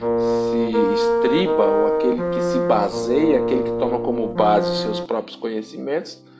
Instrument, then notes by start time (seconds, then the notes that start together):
bassoon
0.00 A#2
0.72 A#3
1.43 D#3
2.17 F3
2.89 A#2
4.34 F3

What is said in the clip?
se estriba ou aquele que se baseia, aquele que toma como base seus próprios conhecimentos,